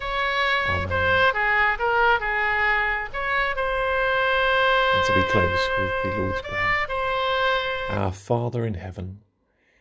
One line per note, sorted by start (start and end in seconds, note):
0.00 0.87 C#5
0.90 1.33 C5
1.33 1.78 G#4
1.78 2.20 A#4
2.20 3.09 G#4
3.13 3.56 C#5
3.56 6.43 C5
6.43 6.87 D5
6.88 7.99 C5